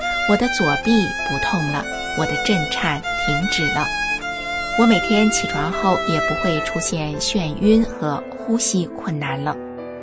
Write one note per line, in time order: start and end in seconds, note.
0.00 0.40 F5
0.42 0.82 G5
0.82 1.82 G#5
1.82 3.02 F#5
3.03 3.42 F5
3.42 3.79 F#5
3.79 4.19 G#5
4.21 5.71 F5
5.71 6.91 E5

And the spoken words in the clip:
我的左臂不痛了，我的震颤停止了。我每天起床后也不会出现眩晕和呼吸困难了。